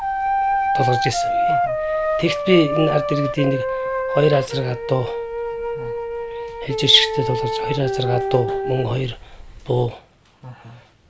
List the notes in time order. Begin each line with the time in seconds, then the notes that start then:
0.00 G5
1.12 F5
1.67 D#5
2.24 D5
3.36 C5
4.48 A#4
6.68 A4
7.80 G4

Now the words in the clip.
Тулгарч ирсэн үе. Тэгт би энэ ард иргэдийн нэг хоёр азаргаа дуу хэлж ишгтэй тулгарч хоёр азаргаа дуу мөн хоёр буу.